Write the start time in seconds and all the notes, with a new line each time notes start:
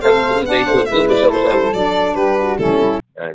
0.00 A3 A4 C5 F5
0.41 B3 D4 F#5
0.49 D5
0.66 A3 C5
0.85 G#3 E4 B4 E5
1.09 D5
1.29 A3 A4 C5
1.51 G3
1.73 F#3 D4 D5
2.14 G3 G4 B4
2.37 F#4
2.57 C#4 E4 A4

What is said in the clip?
kamu berdua dari surga bersama-sama. Ha,